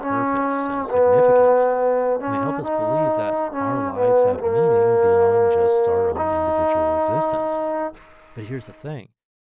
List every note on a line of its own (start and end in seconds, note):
0.00 0.88 C#4
0.89 2.19 B3
2.19 2.63 C#4
2.63 3.51 D#4
3.51 3.94 C#4
3.94 4.38 B3
4.38 6.15 A#3
6.16 7.93 D#4